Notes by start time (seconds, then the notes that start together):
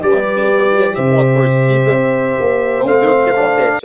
0.00 G3 G4 B4 D5
0.95 C3 C5 E5
1.89 C4
2.39 A#3
2.85 A3 C4 F5
3.35 D4